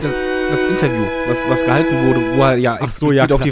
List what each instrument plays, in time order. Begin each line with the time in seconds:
0.00 cello D#4, viola F#4, violin B4 F#5
0.85 viola E4, cello E4, violin G#5